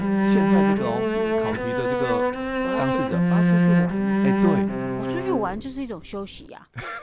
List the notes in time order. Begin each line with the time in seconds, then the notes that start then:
0.00 G3
0.77 A3
1.56 B3
2.33 C4
3.10 F3
3.89 G3
4.68 C3